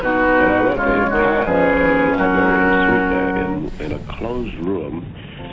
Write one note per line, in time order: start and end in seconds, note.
0.00 0.73 B2
0.00 0.72 D#4
0.00 0.75 F#4
0.00 0.72 B4
0.72 1.11 C#3
0.72 1.44 G#3
0.72 1.10 F4
0.72 1.45 C#5
1.10 1.46 D#3
1.10 1.45 F#4
1.45 2.18 F3
1.45 3.64 C#4
1.45 2.17 G#4
1.45 2.16 B4
2.16 3.62 F#3
2.16 3.62 F#4
2.16 3.61 A#4